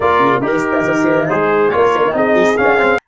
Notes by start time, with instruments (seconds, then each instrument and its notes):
0.00 tuba A#3, trombone F4, horn A#4, trumpet D5
0.41 tuba D#4, horn D#4, trombone G4, trumpet A#4
0.84 tuba D#3
1.29 tuba G#3, trombone G#4, trumpet C5
1.71 tuba A#3, trombone F4, horn A#4, trumpet C#5
2.12 tuba C4, trombone D#4, horn G#4, trumpet D#5
2.57 trombone C#4, tuba C#4, trumpet F5
2.78 trombone C4